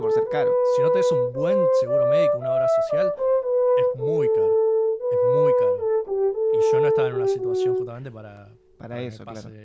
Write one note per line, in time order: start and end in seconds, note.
0.00 0.26 A4
0.26 1.31 B4
1.33 1.86 C5
1.86 2.39 D5
2.41 2.89 E5
2.89 3.16 D5
3.17 3.42 C5
3.42 3.95 B4
3.98 5.00 A4
5.00 5.78 B4
5.78 6.05 A4
6.07 6.33 G4
6.33 7.11 A4
7.11 7.37 G4
7.37 7.89 F#4